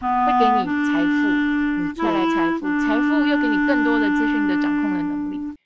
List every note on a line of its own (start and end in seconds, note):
0.01 0.64 B3
0.64 1.95 D4
1.96 2.60 E4
2.60 5.53 D4